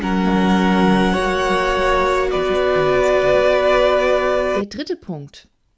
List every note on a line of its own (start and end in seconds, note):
0.00 1.17 F#3
0.00 1.15 C#4
0.00 1.12 A#4
0.00 2.31 F#5
1.12 2.31 A#3
1.12 4.61 F#4
1.12 2.28 C#5
2.31 4.62 B3
2.31 4.62 B4
2.31 4.61 D5